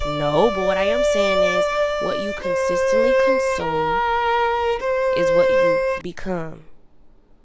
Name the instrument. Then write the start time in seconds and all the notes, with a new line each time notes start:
violin
0.00 D5
2.42 C5
3.59 A#4
4.79 C5